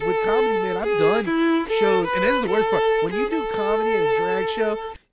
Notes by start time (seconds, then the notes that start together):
0.00 A4
0.83 G#4
1.26 E4
1.68 A4
2.04 B4
2.47 A4
3.10 G#4
3.30 A4